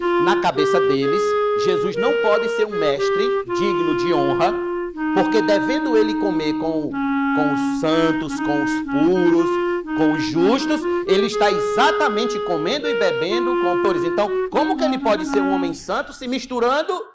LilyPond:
\new Staff \with { instrumentName = "clarinet" } { \time 4/4 \tempo 4 = 122 f'4 g'4 gis'2 | ais'4. gis'8 g'4 f'4~ | f'2 dis'2~ | dis'2 cis'2 |
dis'8. cis'16 dis'4 cis'8 dis'8 f'4 | dis'4 cis'8 dis'8 f'8 g'8 gis'4~ | gis'2 ais'4 f'4~ | f'4 fis'8 dis'8 c'8 cis'16 dis'16 cis'4 | }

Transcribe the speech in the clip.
Na cabeça deles, Jesus não pode ser um mestre digno de honra, porque devendo ele comer com, com os santos, com os puros, com os justos, ele está exatamente comendo e bebendo com pores. Então, como que ele pode ser um homem santo se misturando